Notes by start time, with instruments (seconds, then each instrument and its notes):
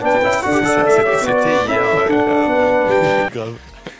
0.00 tuba B3, trombone D4, horn B4, trumpet G5
0.22 tuba C#4, trombone E4
0.42 tuba D4, trombone F#4, horn A4, trumpet F#5
0.52 trombone G4
0.64 trombone A4, horn D5
0.85 tuba A3, trumpet E5
1.03 trombone G4, horn C#5
1.21 tuba B3, trombone F#4
1.27 horn B4, trumpet D5
1.66 tuba C#4, trombone E4, horn A4, trumpet E5
2.07 trombone D4, tuba D4, trumpet F#5
2.46 tuba B3, horn B4
2.88 tuba G3, trumpet G5